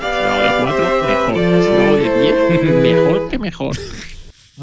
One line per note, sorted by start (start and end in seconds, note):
0.00 0.68 B3
0.00 1.31 G4
0.00 0.67 D5
0.00 0.66 F5
0.66 1.34 C4
0.66 1.01 C5
0.66 1.31 E5
1.01 1.32 B4
1.31 1.65 F3
1.31 1.97 F4
1.31 2.64 A4
1.31 2.00 D5
1.65 1.98 G3
1.98 2.62 A3
1.98 3.30 E4
1.98 2.65 C5
2.62 3.28 E3
2.62 3.30 G#4
2.62 3.30 B4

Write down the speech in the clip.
Si lo hago de cuatro, mejor. Y si lo hago de diez, mejor que mejor.